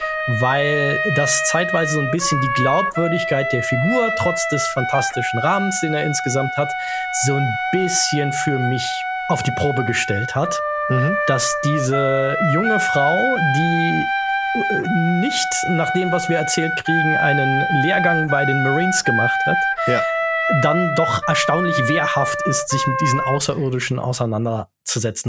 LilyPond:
\new Staff \with { instrumentName = "trumpet" } { \time 4/4 \tempo 4 = 82 dis''2. cis''4 | e''2~ e''8 fis''16 g''16 fis''4~ | fis''1~ | fis''2~ fis''16 d''4.~ d''16~ |
d''16 e''4 fis''4 g''4.~ g''16~ | g''16 fis''2~ fis''8. g''4~ | g''4 fis''4 g''4 e''4~ | e''4 d''2 c''4 | }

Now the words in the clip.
weil das zeitweise so ein bisschen die Glaubwürdigkeit der Figur, trotz des fantastischen Rahmens, den er insgesamt hat, so ein bisschen für mich auf die Probe gestellt hat. Mhm. Dass diese junge Frau, die äh, nicht nach dem, was wir erzählt kriegen, einen Lehrgang bei den Marines gemacht hat, ja dann doch erstaunlich wehrhaft ist, sich mit diesen Außerirdischen auseinanderzusetzen.